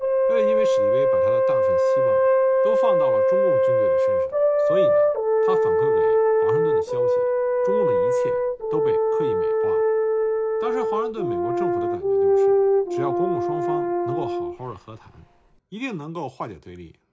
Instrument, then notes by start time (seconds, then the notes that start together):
horn
0.00 C5
4.31 D5
5.15 A4
6.87 B4
8.59 A4
11.17 F4
12.00 G4
12.85 F4